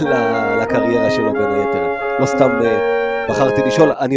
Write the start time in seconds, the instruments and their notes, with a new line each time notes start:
0.00 tuba A#3, trombone C#4, horn A#4, trumpet G5
0.34 trumpet F5
0.67 tuba C4, trombone D#4, trumpet D#5
1.02 horn G#4
1.33 tuba C#4, trombone C#4, trumpet F5
1.98 trombone G#4, horn C#5
2.31 tuba C4
2.62 tuba A#3, trombone A#4, trumpet G5
3.27 tuba G#3, trombone D#4, horn C5, trumpet G#5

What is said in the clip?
לקריירה שלו בין היתר. לא סתם אה, בחרתי לשאול, אני